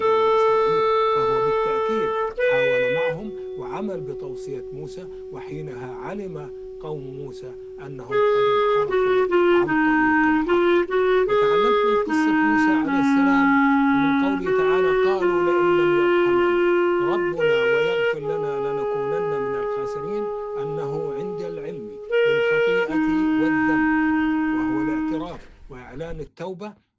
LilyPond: \new Staff \with { instrumentName = "clarinet" } { \time 4/4 \tempo 4 = 76 a'2. b'4 | fis'1~ | fis'2~ fis'16 gis'4 fis'8 f'16~ | f'16 dis'4 f'8 fis'8 gis'4 dis'8.~ |
dis'16 cis'2 fis'4 f'8.~ | f'2 ais'4 gis'4~ | gis'1 | ais'4 dis'2. | }